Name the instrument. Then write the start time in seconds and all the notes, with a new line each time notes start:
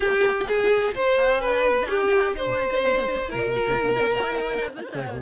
violin
0.00 G4
0.47 G#4
0.94 C5
1.40 B4
1.89 G4
2.37 C5
3.30 A#4